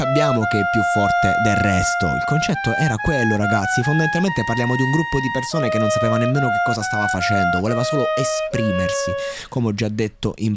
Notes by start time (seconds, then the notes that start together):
0.00 E5
0.39 F5
2.52 G5
2.96 G#5
3.40 F5
3.61 F#5
3.82 G#5
4.26 A#5
5.51 D#5
6.33 F5
6.79 F#5
7.18 F5
7.65 D#5
8.51 C#5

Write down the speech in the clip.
abbiamo che è più forte del resto. Il concetto era quello, ragazzi, fondamentalmente parliamo di un gruppo di persone che non sapeva nemmeno che cosa stava facendo, voleva solo esprimersi, come ho già detto in